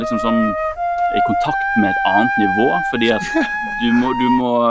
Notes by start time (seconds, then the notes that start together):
0.00 D#5
0.75 F5
1.46 G5
2.92 G#5
4.03 A#5